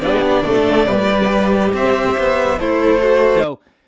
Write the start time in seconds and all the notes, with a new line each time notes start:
0.00 B3 D4 G4 D5
0.44 A3 A4
0.86 G3 G4 B4
1.73 C4 C5 E5
2.17 B3
2.58 A3 E4 A4 C5
3.01 F#4